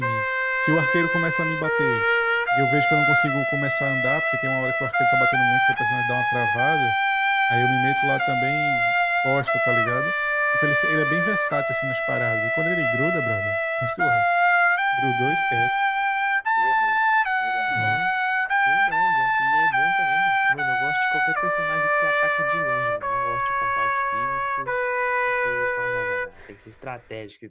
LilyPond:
\new Staff \with { instrumentName = "trumpet" } { \time 4/4 \tempo 4 = 73 c''2 ais'4 f''4 | e''2 f''8 g''8 gis''4 | g''2 f''4. e''8 | d''2 e''2~ |
e''4 f''4 g''2 | a''4 fis''4. g''8 a''4 | g''4 fis''4 d''2 | cis''2 b'2 | }